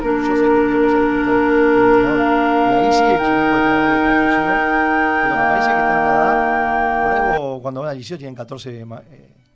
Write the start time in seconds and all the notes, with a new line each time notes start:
0.00 A#3 D4 A#4
2.16 F5
3.18 D#4 G5
5.28 D#3 A#3